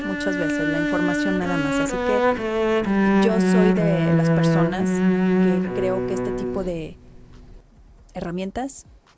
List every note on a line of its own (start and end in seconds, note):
0.00 1.41 D4
1.44 1.89 C#4
1.89 2.36 B3
2.37 2.84 A3
2.85 3.29 G3
3.29 3.76 F#3
3.78 4.70 E3
4.70 5.64 F#3
5.67 6.61 B2